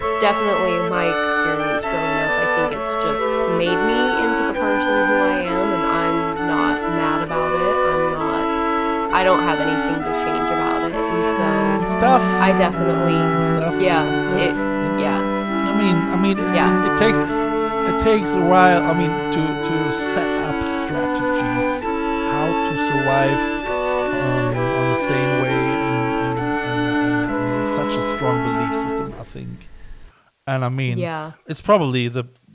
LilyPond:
<<
  \new Staff \with { instrumentName = "oboe" } { \time 4/4 \tempo 4 = 66 e''4 fis''8. g''16 a''4 e''4 | fis''4 g''4 e''4 fis''8 e''8 | d''4 e''4 fis''4 e''4 | cis''4 d''4 e''4 fis''4 |
e''2 d''4 e''4 | fis''2.~ fis''8 g''8 | a''2. g''4~ | g''4 fis''4 e''2 | }
  \new Staff \with { instrumentName = "saxophone" } { \time 4/4 cis''4 d''4 e''8 d''8 cis''8 b'8 | a'4 b'4 a'2 | b'4 a'2 gis'4 | a'2 g'4 fis'4 |
b'4 e'4 fis'4 a'4~ | a'2. b'4 | a'2 d''8 cis''8 b'4 | a'2 b'4 a'4 | }
  \new Staff \with { instrumentName = "clarinet" } { \time 4/4 a'2.~ a'8 g'8 | fis'8 e'8 d'4 e'4 d'8 e'8 | fis'4 e'4 d'8 cis'8 b4 | e'4 a8 b8 cis'4 d'4~ |
d'4 cis'4 d'4. cis'8 | d'4. e'8 fis'8 e'8 d'4 | e'4 d'8 e'8 fis'4 g'8 fis'8 | e'4 d'2 cis'4 | }
  \new Staff \with { instrumentName = "cello" } { \time 4/4 a4 d'4 cis'8 b8 a4 | d'8 cis'8 b4 cis'4 d'4 | b4 cis'4 d'4 e'4 | a8 g8 fis4 e4 d4 |
g2 fis8 d8 a4 | d2 d'8 cis'8 b4 | cis'4 d'4 b8 d'8 e'8 d'8 | cis'4 d'4 gis4 a4 | }
>>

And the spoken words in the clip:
definitely my experience growing up, I think it's just made me into the person who I am, and I'm not mad about it. I'm not, I don't have anything to change about it. And so, it's tough. I definitely, it's tough. yeah, It's tough. it, yeah. yeah, I mean, I mean, it, Yeah. it, it takes it takes a while. I mean, to to set up strategies how to survive um, on a sane way in in in, in, a, in a, such a strong belief system. I think, and I mean, yeah, it's probably the